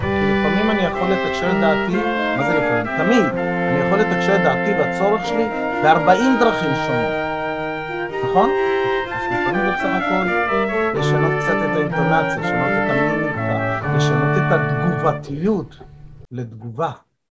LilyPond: <<
  \new Staff \with { instrumentName = "trumpet" } { \time 4/4 \tempo 4 = 126 d''2 e''2 | f''2 e''4 f''4~ | f''1~ | f''4 g''2.~ |
g''4 ais''2 a''4 | g''4 f''4 e''4 d''4~ | d''4 g''4 f''4 e''8 d''8 | e''4 d''2. | }
  \new Staff \with { instrumentName = "oboe" } { \time 4/4 b'2 c''4 ais'4 | c''4 ais'8 gis'8 g'4 a'4~ | a'2. ais'4~ | ais'1~ |
ais'4. c''2 f''8 | d''8 e''4 d''4 cis''8 a'4~ | a'4 ais'4 a'2~ | a'8 g'8 fis'2. | }
  \new Staff \with { instrumentName = "horn" } { \time 4/4 g'1 | f'8 dis'8 d'4 c'2~ | c'2. d'8 dis'8 | f'8 d'8 dis'2.~ |
dis'8 f'8 g'2 f'4~ | f'8 e'8 d'8 f'8 ais'8 a'8 fis'4 | d'4 cis'4 d'2 | cis'4 a2. | }
  \new Staff \with { instrumentName = "double bass" } { \time 4/4 g2 c'4 g4 | a4 ais4 c'4 f4~ | f2. ais8 c'8 | d'8 ais8 dis'4 dis2~ |
dis4 dis'4 e'4 f'8 d'8 | b8 cis'8 d'8 ais8 g8 a8 d4 | g8 f8 e4 f8 g8 a4 | a,4 d2. | }
>>